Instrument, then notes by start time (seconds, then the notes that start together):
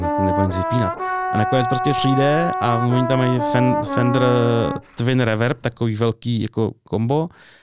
trombone
0.00 D4
0.49 E4
0.98 F#4
2.89 E4
3.37 D4
3.85 C#4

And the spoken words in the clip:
nebo nic vypínat. A nakonec prostě přijde a oni tam mají Fender Twin Reverb, takový velký jako kombo,